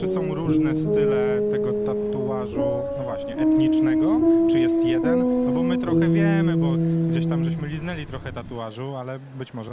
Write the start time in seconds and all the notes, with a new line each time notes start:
0.00 F#3
0.45 D#3
0.84 G#3
2.55 C#4
3.36 D#4
4.20 E4
5.03 B3
5.87 E3